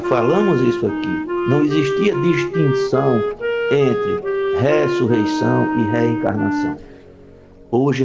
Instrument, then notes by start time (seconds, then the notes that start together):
clarinet
0.00 F4
0.84 D#4
1.25 F4
1.67 G4
2.09 F4
2.50 G4
2.90 G#4
3.39 A#4
3.78 G#4
4.22 G4
4.67 F4
5.06 D#4
6.32 D4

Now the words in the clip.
falamos isso aqui. Não existia distinção entre ressurreição e reencarnação. Hoje